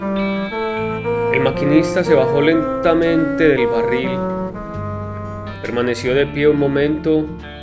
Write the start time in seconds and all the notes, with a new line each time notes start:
0.00 G3
0.50 A3
1.03 A#3
1.52 F3
2.04 A#3
2.50 C4
3.03 C#4
3.56 A#3
4.02 F#3
4.52 G#3